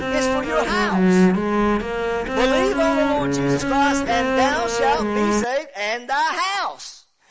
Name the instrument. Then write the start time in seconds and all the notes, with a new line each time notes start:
cello
0.00 C4
0.43 A#3
0.69 G#3
0.91 F#3
1.35 G#3
1.80 A#3
2.27 C4
2.71 C#4
3.18 C#3
3.60 C#4
4.09 C4
4.52 A#3
4.98 G#3